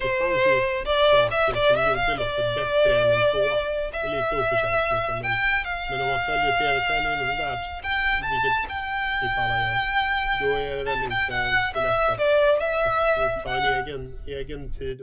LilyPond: \new Staff \with { instrumentName = "violin" } { \time 4/4 \tempo 4 = 138 c''2 d''4 e''8 d''8 | e''8 f''8 d''2.~ | d''4 e''2. | g''4 f''2.~ |
f''2 g''4 a''4 | g''1~ | g''4 a''8 g''8 fis''4 e''4 | d''4 e''2 fis''4 | }